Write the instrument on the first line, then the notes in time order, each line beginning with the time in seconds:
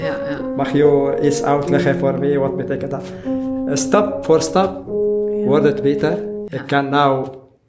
tuba
0.00 C#4
0.38 C4
0.81 A#3
1.65 F3
2.44 F#3
3.24 C4
4.05 C#4
4.87 G#3